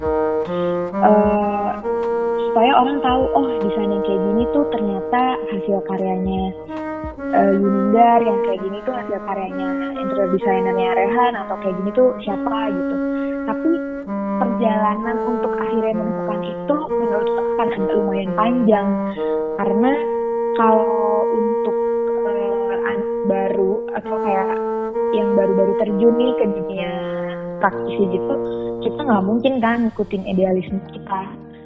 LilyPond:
\new Staff \with { instrumentName = "bassoon" } { \time 4/4 \tempo 4 = 65 dis8 f8 g8 gis8 ais4 dis4~ | dis2.~ dis16 dis'8 cis'16~ | cis'16 c'8 ais8 gis4 cis'8 c'8 ais8.~ | ais16 gis4 cis'2 g8.~ |
g16 a4 f4 ais4 dis8 f16~ | f16 g8 dis8 ais2~ ais8.~ | ais2 a4 ais4 | dis4 f4 ais,2 | }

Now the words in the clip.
uh, supaya orang tahu oh desain yang kayak gini tuh ternyata hasil karyanya uh, Yunindar yang kayak gini tuh hasil karyanya interior desainernya Rehan atau kayak gini tuh siapa gitu. Tapi perjalanan untuk akhirnya menemukan itu menurut akan agak lumayan panjang. Karena kalau untuk uh, anak baru atau kayak yang baru-baru terjun nih ke dunia praktisi gitu kita nggak mungkin kan ngikutin idealisme kita